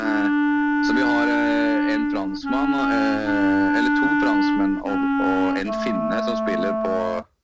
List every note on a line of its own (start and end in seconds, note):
0.00 2.40 D4
2.41 3.21 C#4
3.22 4.82 D4
4.83 5.63 C#4
5.64 7.23 A3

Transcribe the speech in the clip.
eh, så vi har eh, en franskmann, eh, eller to franskmenn og, og en finne som spiller på